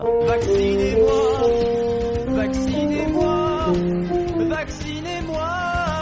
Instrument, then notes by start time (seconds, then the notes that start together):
tuba
0.02 A#3
0.46 G3
0.91 A3
1.37 A#3
2.26 C4
2.73 D4
2.98 D#4
3.14 F4
3.64 F3
4.08 F4
4.31 E4